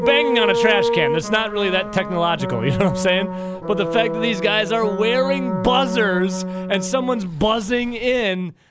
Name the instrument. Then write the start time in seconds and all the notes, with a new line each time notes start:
bassoon
0.00 A#3
1.22 G#3
2.38 F#3
3.61 E3
4.80 F#3